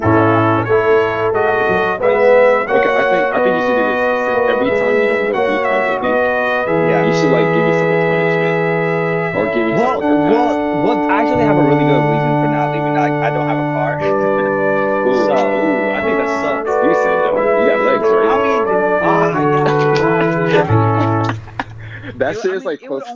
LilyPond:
<<
  \new Staff \with { instrumentName = "trumpet" } { \time 4/4 \tempo 4 = 90 a'4 cis''4 dis''4 e''4 | fis''4 dis''2 e''4 | fis''8 e''8 dis''4 e''2~ | e''2. fis''4~ |
fis''1~ | fis''4 d''2 e''4~ | e''4 d''4 e''4 cis''4 | d''4 cis''8 b'4. a'4 | }
  \new Staff \with { instrumentName = "horn" } { \time 4/4 e'4 a'2 b'4 | cis''4 b'2. | cis''4 b'2.~ | b'2 a'2~ |
a'1~ | a'4 b'2. | a'4 b'2 a'4~ | a'8 gis'8 a'4. gis'8 e'4 | }
  \new Staff \with { instrumentName = "trombone" } { \time 4/4 cis'4 e'4 fis'4 b4 | fis'2. gis'4 | fis'2 gis'2~ | gis'2 e'4 d'4~ |
d'1~ | d'1 | cis'4 fis'4 e'2 | d'8 e'8 fis'4 e'8. d'16 cis'4 | }
  \new Staff \with { instrumentName = "tuba" } { \time 4/4 a,4 a4 gis8 fis8 gis4 | ais4 b4. ais8 gis4 | ais4 b4 e2~ | e2 cis'4 d'4~ |
d'4 d2.~ | d4 g2. | a2 gis4 a8 cis'8 | fis8 e8 d4 e4 a,4 | }
>>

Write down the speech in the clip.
myself I have to go at least three times and I've been going twice. Okay, I think I think you should do this. Since every time you don't go three times a week, Yeah. you should like give yourself a punishment or give yourself Well, like a well, well. I actually have a really good reason for not leaving. Like I don't have a car, Ooh, so ooh, I think that's just an excuse, then. You got legs, right? I mean, ah, yeah, I could walk. You're right. That shit I is like it would close.